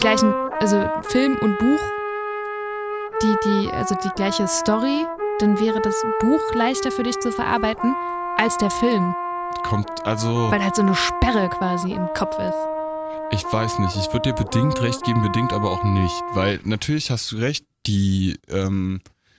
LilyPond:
\new Staff \with { instrumentName = "trombone" } { \time 4/4 \tempo 4 = 116 c'4 dis'4 gis'2~ | gis'2 a'4 fis'4 | e'2 gis'4 a'4~ | a'4 g'2 f'4~ |
f'2. e'4 | f'2. dis'4~ | dis'2 f'4 dis'4 | c'4 f'2. | }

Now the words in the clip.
gleichen, also Film und Buch, die, die, also die gleiche Story, dann wäre das Buch leichter für dich zu verarbeiten als der Film. Kommt, also, Weil halt so eine Sperre quasi im Kopf ist. ich weiß nicht, ich würde dir bedingt recht geben, bedingt aber auch nicht. Weil natürlich hast du recht, die, ähm,